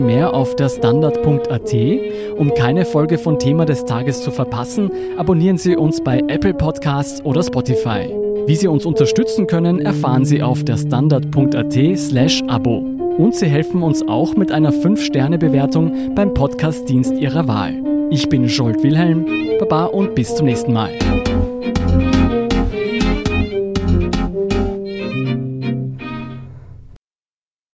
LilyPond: \new Staff \with { instrumentName = "tuba" } { \time 4/4 \tempo 4 = 74 b4 ais4 gis4 ais4 | b2 fis'4 e'8 d'8 | cis'4 b8 a16 b16 gis4 a4 | d2 d'4 c'4 |
f'4 dis'4 d'4 c'4 | b4 c'4 d'4 dis'4 | a4 ais4 b4 c'8 ais8 | gis4 g8 f8 g4 c4 | }